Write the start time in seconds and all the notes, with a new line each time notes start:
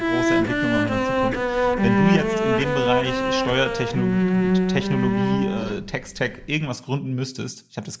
0.00 E4
0.47 D4
0.88 C4
1.35 B3
1.77 G3
2.19 A3
2.62 B3
3.05 C4
3.49 A#3
3.94 F#3
4.80 G3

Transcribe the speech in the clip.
große Entwicklungen noch in der Zukunft. Wenn du jetzt in dem Bereich Steuertechnologie, äh, Text-Tech irgendwas gründen müsstest, ich habe das